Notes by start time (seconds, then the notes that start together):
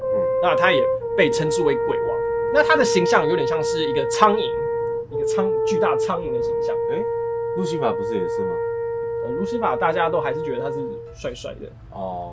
0.00 C5
1.01 A#4
5.11 A4
6.13 A#4